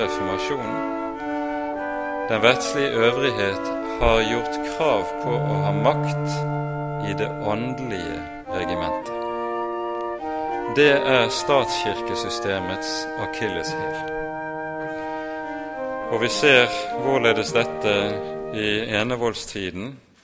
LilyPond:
<<
  \new Staff \with { instrumentName = "flute" } { \time 4/4 \tempo 4 = 103 d''4 e''4 fis''4 g''4 | fis''8 e''8 d''4 e''4 fis''4 | f''1~ | f''2~ f''8 g''8 a''8 ais''8~ |
ais''4. g''8. b''16 ais''4 a''8~ | a''8 ais''8 gis''8 g''2~ g''8~ | g''1 | f''2 dis''2 | }
  \new Staff \with { instrumentName = "saxophone" } { \time 4/4 a'2. b'4 | cis''4 b'4. a'4.~ | a'1~ | a'2~ a'8 c''4 d''8~ |
d''4. ais'4 dis''4. | f''8 d''4 ais'2~ ais'8~ | ais'2. c''4~ | c''4 ais'8 gis'8 g'2 | }
  \new Staff \with { instrumentName = "horn" } { \time 4/4 fis'4 e'4 d'2 | cis'4 fis'4 e'4 d'4~ | d'1~ | d'2~ d'8 dis'4 f'8~ |
f'4. dis'8 f'8 g'4 f'8~ | f'4. dis'2~ dis'8~ | dis'1~ | dis'4 d'4 ais2 | }
  \new Staff \with { instrumentName = "double bass" } { \time 4/4 d'4 cis'4 d'4 b4 | ais4 b4 cis'4 d'4~ | d'4 d2.~ | d4. d'4 c'4 ais8~ |
ais4. dis'8 d'8 c'4 f'8 | dis'8 ais4 dis'2 dis8~ | dis4. dis'4 d'8 c'8 ais8 | gis4 ais4 dis2 | }
>>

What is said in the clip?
reformasjonen, den verdslige øvrighet har gjort krav på å ha makt i det åndelige regimentet. Det er statskirkesystemets akilleshæl. Og vi ser hvorledes dette i enevoldstiden,